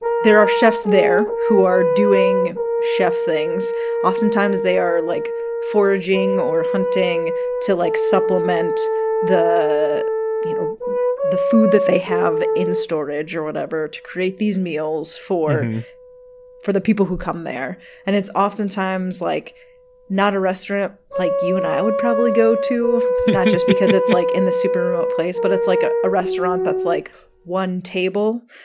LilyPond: \new Staff \with { instrumentName = "horn" } { \time 4/4 \tempo 4 = 71 ais'4 gis'8 ais'8 b'4 ais'4~ | ais'2.~ ais'16 b'8.~ | b'4~ b'16 a'2~ a'8.~ | a'8. b'8 cis''4 a'4 b'8.~ |
b'1~ | b'1~ | b'4 cis''2 b'4~ | b'2 ais'4 fis'4 | }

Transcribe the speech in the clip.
there are chefs there who are doing chef things. Oftentimes, they are like foraging or hunting to like supplement the, you know, the food that they have in storage or whatever to create these meals for Mhm. for the people who come there. And it's oftentimes like not a restaurant like you and I would probably go to, not just because it's like in the super remote place, but it's like a, a restaurant that's like one table